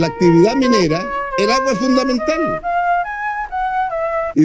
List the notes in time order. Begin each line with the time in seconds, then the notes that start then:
0.00 A#4
0.61 C5
0.88 C#5
1.31 C5
1.72 C#5
2.17 D#5
2.62 F5
3.04 G#5
3.50 F#5
3.90 E5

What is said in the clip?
la actividad minera, el agua es fundamental. Y